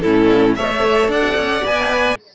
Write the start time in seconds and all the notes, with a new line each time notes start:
0.00 A2 C#4 E4 A4
0.55 A3 A4 C#5 E5
1.08 D4 D5 F#5
1.35 C#4
1.64 B3 B4 G#5